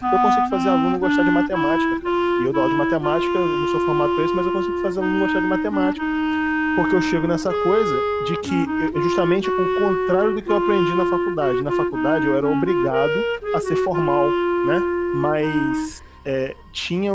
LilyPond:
\new Staff \with { instrumentName = "clarinet" } { \time 4/4 \tempo 4 = 121 b4 c'4 d'4 e'4 | f'4 e'4 f'2~ | f'2 dis'4. d'8 | dis'2. gis'4~ |
gis'4 cis'8 dis'8 f'4 fis'4~ | fis'4 f'2 fis'8 f'8 | dis'4 cis'8 f'8 ais'4 gis'8 fis'8 | f'2. dis'4 | }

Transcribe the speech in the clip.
Eu consigo fazer aluno gostar de matemática, cara. E eu dou aula de matemática, não sou formado pra isso, mas eu consigo fazer aluno gostar de matemática. Porque eu chego nessa coisa de que eu- justamente o contrário do que eu aprendi na faculdade. Na faculdade eu era obrigado a ser formal, né? Mas é, tinha,